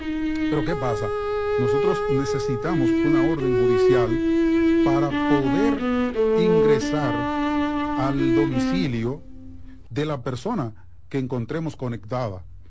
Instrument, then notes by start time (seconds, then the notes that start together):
viola
0.00 D#4
0.66 G#4
2.68 E4
3.39 F#4
4.07 E4
5.10 D4
5.42 C#4
5.79 B3
6.15 A3
6.80 D4
8.18 E4
8.51 C4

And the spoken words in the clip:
Pero ¿qué pasa? Nosotros necesitamos una orden judicial para poder ingresar al domicilio de la persona que encontremos conectada.